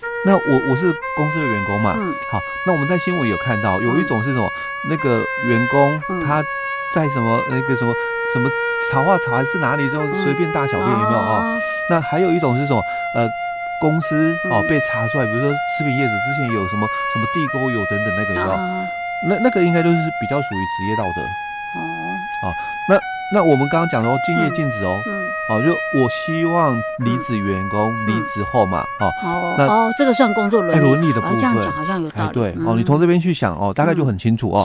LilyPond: \new Staff \with { instrumentName = "trumpet" } { \time 4/4 \tempo 4 = 60 ais'4 c''4 cis''2~ | cis''4 c''4 cis''4 c''8 ais'8~ | ais'2 gis'4 dis''4 | f''2 dis''4. f''8~ |
f''8 cis''4 dis''4 f''4.~ | f''8 ais''8 gis''2 fis''4 | f''8 dis''2~ dis''8 cis''4~ | cis''4 fis''4 f''8 dis''8 cis''4 | }